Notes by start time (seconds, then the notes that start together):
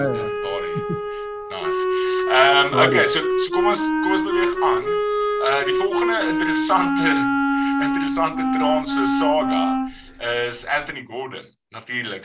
0.00 G#4
1.61 F#4
2.69 G#4
3.18 F#4
3.49 F4
3.74 D#4
4.27 F4
4.53 F#4
4.82 G#4
5.61 F#4
5.88 F4
6.16 D#4
6.69 C#4
8.31 C4
8.83 C#4
9.36 C4